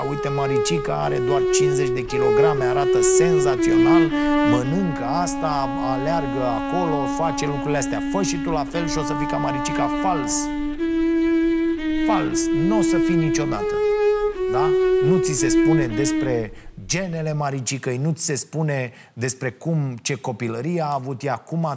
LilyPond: \new Staff \with { instrumentName = "viola" } { \time 4/4 \tempo 4 = 117 gis'2 fis'2 | gis'4 fis'2 e'4 | d'4 cis'2.~ | cis'1~ |
cis'4 d'2.~ | d'4 e'2 dis'4 | e'2~ e'8 gis'4. | fis'2 e'4 dis'4 | }